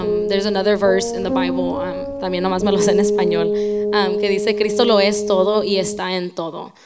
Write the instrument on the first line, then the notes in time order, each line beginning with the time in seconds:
tuba
0.00 G#3
0.84 A#3
1.27 C4
1.69 C#4
2.59 G#3